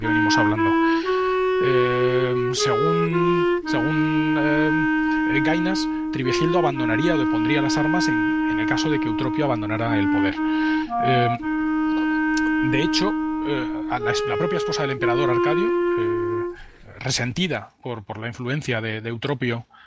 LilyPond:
\new Staff \with { instrumentName = "clarinet" } { \time 4/4 \tempo 4 = 116 dis'4 e'4 fis'2~ | fis'4 gis'4 f'4 dis'4~ | dis'1 | f'4 dis'2.~ |
dis'2. d'4 | dis'4 ais4 dis'2~ | dis'2. gis'4~ | gis'4 f'2. | }